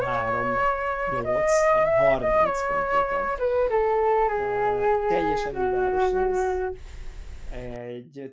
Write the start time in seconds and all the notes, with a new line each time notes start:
0.00 C#5
1.24 D#5
1.85 E5
2.20 D#5
2.45 C#5
3.38 B4
3.69 A4
4.28 G#4
5.52 F#4